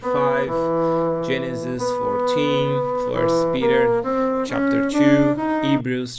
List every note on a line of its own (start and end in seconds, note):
0.02 0.46 B3
0.46 1.77 E3
1.77 3.11 B3
3.14 3.58 E3
3.59 4.03 A#3
4.03 4.48 C4
4.48 4.92 C#4
4.92 5.36 D4
5.36 5.81 D#4